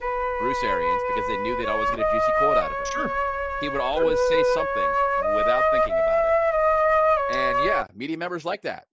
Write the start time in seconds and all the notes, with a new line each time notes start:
0.00 B4
1.63 C#5
1.97 D#5
2.61 C#5
3.95 B4
4.57 C#5
5.21 D#5
5.88 E5
6.52 D#5
7.17 C#5